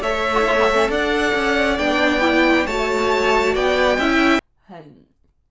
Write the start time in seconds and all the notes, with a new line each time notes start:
0.00 A3 A4 C#5 E5
0.89 D4 D5 F#5
1.34 C#4
1.78 B3 D4 G5
2.20 E4
2.66 A3 F#4 C#5 A5
3.53 B3 D5 G5
3.98 C#4 E4 E5